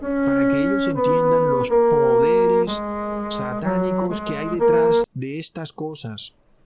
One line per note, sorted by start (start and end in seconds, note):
0.00 0.95 C#4
0.95 1.67 B3
1.69 2.66 A#3
2.66 3.62 G#3
3.63 4.08 F#3
4.08 4.57 G#3
4.58 5.04 A#3